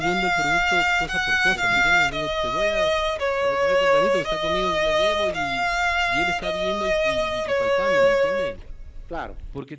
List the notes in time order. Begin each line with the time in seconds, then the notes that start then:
0.00 F5
1.08 F#5
1.57 F5
2.11 D#5
3.19 C#5
4.24 D#5
5.34 F5
6.42 D#5
7.48 C#5